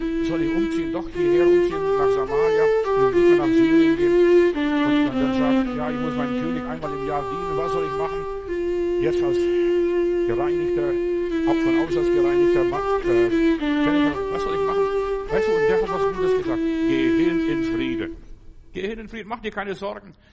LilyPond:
\new Staff \with { instrumentName = "viola" } { \time 4/4 \tempo 4 = 106 e'2 f'4 g'4 | a'4 g'8 f'8 e'4 f'4 | d'4 c'4 b2 | g'2. f'4~ |
f'1 | e'4 f'4. g'8 f'8 e'8 | d'4 g'2 a'4 | g'8 fis'8 e'2. | }